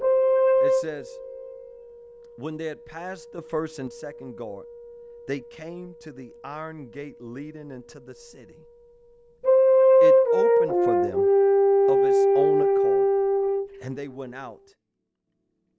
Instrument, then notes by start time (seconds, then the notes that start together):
horn
0.00 C5
0.86 A#4
9.43 C5
10.25 A#4
10.69 F4
11.12 G4